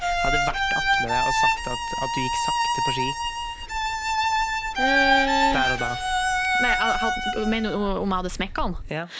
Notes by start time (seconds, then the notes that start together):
0.00 F5
0.53 G5
1.08 A5
1.56 A#5
3.68 A5
4.75 G5
5.26 A5
5.54 G5
5.77 F#5